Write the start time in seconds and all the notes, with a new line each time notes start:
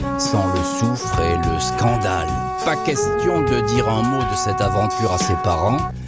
0.00 C#4
0.99 F#4
2.94 G#4
3.94 F#4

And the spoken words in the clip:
sans le souffre et le scandale. Pas question de dire un mot de cette aventure à ses parents,